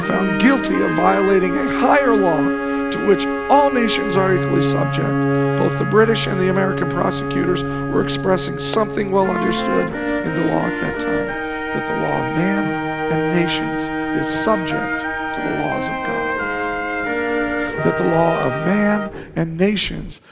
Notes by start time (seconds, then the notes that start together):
0.00 G3 D#4 A#4 D#5
0.69 G#3 G#4 C5
1.37 C#4 F5
4.10 C#3
9.21 A3 F4
9.56 C4
9.91 A#3 D4 A#4
10.25 C4 D#4
10.58 D4 F4
10.94 A#3 D4
11.26 D#4 G5
12.63 D#3
14.36 D#4
14.69 F5
15.02 G5
15.36 D4
15.69 C4 C5
16.03 A#3
16.38 G#3 F5
17.04 A#3 D4 A#4
17.73 D#3 G4 D#5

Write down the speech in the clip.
found guilty of violating a higher law to which all nations are equally subject. Both the British and the American prosecutors were expressing something well understood in the law at that time that the law of man and nations is subject to the laws of God. That the law of man and nations